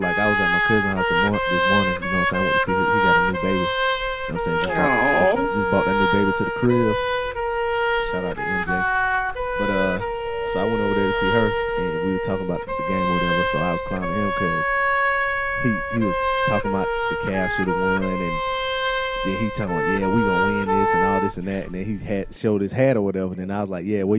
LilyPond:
\new Staff \with { instrumentName = "oboe" } { \time 4/4 \tempo 4 = 90 gis'4. ais'8 c''4 cis''8 c''8 | ais'4 c''4. ais'8 gis'4 | ais'2 b'4 ais'4~ | ais'8 gis'8 fis'4 b'4 ais'4~ |
ais'2. c''4~ | c''4 cis''2. | c''4 ais'4 gis'8 ais'8 c''4~ | c''4. a'8 ais'4 a'4 | }